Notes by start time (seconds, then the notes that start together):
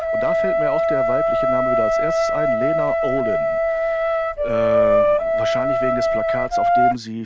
0.00 E5
4.36 D5
5.18 E5
6.49 F5